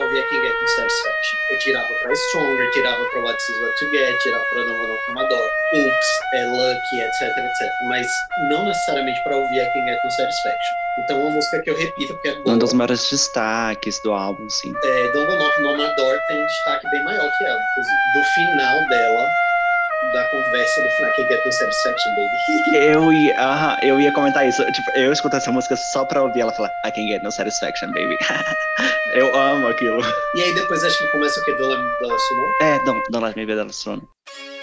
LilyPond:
\new Staff \with { instrumentName = "trumpet" } { \time 4/4 \tempo 4 = 58 ais'4 dis''4 b'4 cis''4~ | cis''4 dis''4 fis''2 | f''2.~ f''16 cis''8.~ | cis''2~ cis''16 d''4 e''8.~ |
e''16 fis''4 g''4 f''4 dis''8.~ | dis''4~ dis''16 f''4 g''4.~ g''16~ | g''16 f''2~ f''8. dis''4~ | dis''4 d''2 c''4 | }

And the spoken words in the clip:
ouvir a Can Get No Satisfaction. Eu tirava pra Stronger, tirava pra What Is What To Get, tirava pra Don't Knock Amador, Oops, é Lucky, etc, etc. Mas não necessariamente para ouvir a Can Get No Satisfaction. Então, uma música que eu repito, porque é boa. Um dos maiores destaques do álbum, sim. É, Don't Go Knock No My Door tem um destaque bem maior que ela, inclusive. Do final dela, da conversa do final, Can Get No Satisfaction, baby. eu, ia, uh -huh, eu ia comentar isso. Tipo, eu escuto essa música só pra ouvir ela falar I Can Get No Satisfaction, baby. eu amo aquilo. E aí depois acho que começa o quê? Don't Let Me Be Know? É, Don't, don't Let Me Be